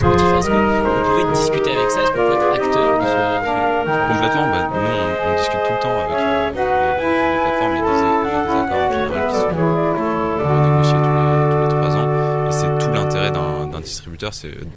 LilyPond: <<
  \new Staff \with { instrumentName = "flute" } { \time 4/4 \tempo 4 = 140 c''4 dis''4 c''4 ais'4 | c''4 d''4 dis''4 f''4~ | f''4 g''2 dis''4~ | dis''2~ dis''16 e''4 fis''8.~ |
fis''16 gis''2 a''4 fis''8.~ | fis''4~ fis''16 e''8 d''8 cis''8 d''8 cis''8.~ | cis''16 d''2.~ d''8.~ | d''1 | }
  \new Staff \with { instrumentName = "clarinet" } { \time 4/4 gis'4 ais'4. gis'4 g'8 | gis'8 c''8 ais'8 gis'8 g'4 c''4 | ais'2. c''4~ | c''2~ c''16 cis''4 b'8.~ |
b'2~ b'16 a'4.~ a'16~ | a'16 d''8 cis''8 b'8 a'8 gis'4 a'8.~ | a'1~ | a'1 | }
  \new Staff \with { instrumentName = "saxophone" } { \time 4/4 f'4 dis'2.~ | dis'4 f'4 dis'2 | d'4 dis'2. | gis'2.~ gis'16 fis'8.~ |
fis'16 e'2. d'8 e'16~ | e'16 fis'4 b4 e'4.~ e'16~ | e'16 fis'2.~ fis'8.~ | fis'1 | }
  \new Staff \with { instrumentName = "double bass" } { \time 4/4 f4 g4 gis4 dis4 | dis'4 ais8 b8 c'8 ais8 gis4 | ais4 dis2 gis4~ | gis2~ gis16 cis'4 dis'8.~ |
dis'16 e'2 cis'4 d'8 cis'16~ | cis'16 b8 a8 gis8 fis8 e4 a8.~ | a16 d2.~ d8.~ | d1 | }
>>